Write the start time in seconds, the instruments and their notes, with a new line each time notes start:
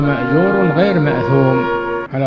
0.00 bassoon A#2, clarinet C#4, oboe F4, flute A#4
1.02 bassoon A#3, clarinet F4, oboe A#4, flute C#5